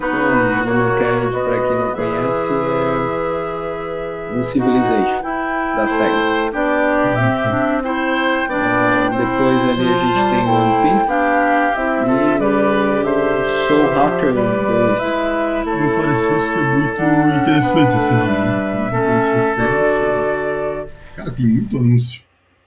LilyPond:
<<
  \new Staff \with { instrumentName = "flute" } { \time 4/4 \tempo 4 = 92 b'4 cis''4 dis''4 e''4~ | e''2. fis''4 | g''2 d''4 e''4 | g''2. a''4 |
g''4 f''4 e''4 d''4 | e''2 d''4 e''4 | cis''2 fis''2 | e''2 d''2 | }
  \new Staff \with { instrumentName = "oboe" } { \time 4/4 fis'2 b'2~ | b'1~ | b'4 c''4 g'2 | c''4 d''4 c''2~ |
c''4 g'4. a'8 b'4 | c''2 b'2 | a'2. b'4~ | b'4 a'2. | }
  \new Staff \with { instrumentName = "clarinet" } { \time 4/4 dis'4 fis'2 gis'4~ | gis'2. fis'4 | e'2 d'4 c'8 d'8 | e'4 d'4 e'4 f'4 |
e'4 d'4 e'8 f'8 g'4~ | g'2. e'4~ | e'2 d'2~ | d'4 cis'4 fis'2 | }
  \new Staff \with { instrumentName = "bassoon" } { \time 4/4 b4 ais4 b4 e4~ | e2. dis'4 | e'4 a4 b4 c'4~ | c'4 b4 c'4 f8 g8 |
a4 b4 c'4 g4 | d4 e8 f8 g4 gis4 | a2 d'8 cis'8 b8 a8 | g4 a4 d2 | }
>>